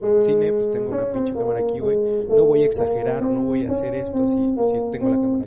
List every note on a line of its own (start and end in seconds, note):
0.01 0.91 G#3
0.91 1.14 C#4
1.14 1.35 C4
1.35 1.80 A#3
1.80 2.25 G#3
2.29 2.74 A3
2.77 3.19 A#3
3.19 3.65 C4
3.68 4.13 C#4
4.13 4.56 C4
4.56 5.00 A#3
5.00 5.43 C4